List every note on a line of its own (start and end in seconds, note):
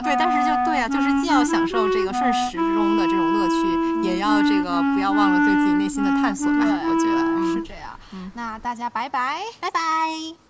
0.00 0.85 B3
0.86 1.26 C#4
1.26 1.47 D4
1.47 1.68 E4
1.70 2.08 F#4
2.08 2.50 B3
2.54 4.23 E4
4.23 4.65 D4
4.66 5.06 C#4
5.06 5.91 D4
5.91 6.34 C#4
6.38 6.80 D4
6.80 7.65 E4